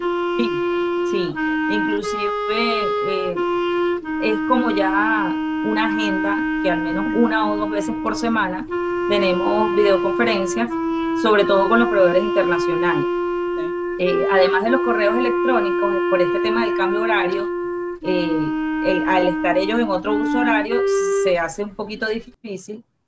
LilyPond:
\new Staff \with { instrumentName = "clarinet" } { \time 4/4 \tempo 4 = 90 f'2 dis'4 gis'4~ | gis'4 f'4 dis'2~ | dis'1~ | dis'4 f'2. |
e'4 f'2.~ | f'4 g'4 f'2~ | f'2. dis'4~ | dis'2 d'4 g'4 | }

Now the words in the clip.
Sí, sí. Inclusive eh, es como ya una agenda que al menos una o dos veces por semana tenemos videoconferencias, sobre todo con los proveedores internacionales. Eh, además de los correos electrónicos, por este tema del cambio horario, eh, al estar ellos en otro uso horario, se hace un poquito difícil.